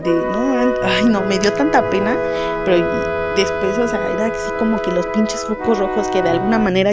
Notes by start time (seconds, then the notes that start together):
0.00 B3 F#4 B4 D#5
1.11 E3 G#4 E5
4.44 E4
5.57 D#4 F#4 F#5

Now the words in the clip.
de, no, ay no, me dio tanta pena, pero después, o sea, era así como que los pinches focos rojos que de alguna manera